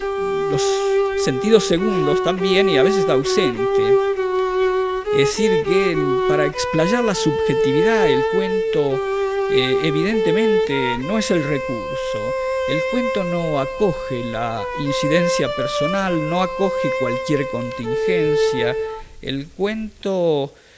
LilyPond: \new Staff \with { instrumentName = "violin" } { \time 4/4 \tempo 4 = 101 g'2. fis'4 | g'4. fis'8 g'4 fis'4~ | fis'8 gis'8 a'8 g'8 fis'4 b'4 | a'2. g'4~ |
g'4 a'4 ais'8 c''4.~ | c''1~ | c''8 b'8 c''4 d''4 c''4~ | c''2 a'2 | }